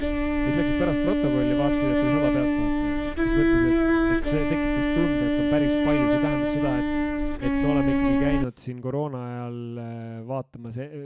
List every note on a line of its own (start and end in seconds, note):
0.00 3.16 D4
3.16 4.22 E4
4.23 7.39 D4
7.39 8.44 C#4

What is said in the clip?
ja siis läksid pärast protokolli, vaatasid, et oli sada pealtvaatajat ja siis mõtled, et, et see tekitas tunde, et on päris palju, see tähendab seda, et et me oleme ikkagi käinud siin koroona ajal äh, vaatamas e,